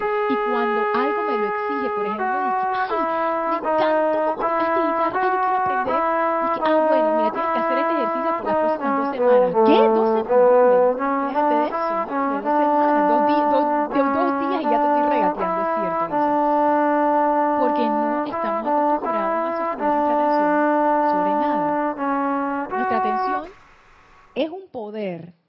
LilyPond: \new Staff \with { instrumentName = "trombone" } { \time 4/4 \tempo 4 = 82 gis'2. fis'4 | e'4 dis'4 e'4 fis'4 | e'4 dis'4 e'4. dis'8 | cis'8 b8 a4 b4 cis'8 d'8 |
e'8 cis'8 d'2 cis'4 | d'4 e'4 d'2~ | d'4 e'8 d'8 e'4 d'4~ | d'2 cis'4 fis'4 | }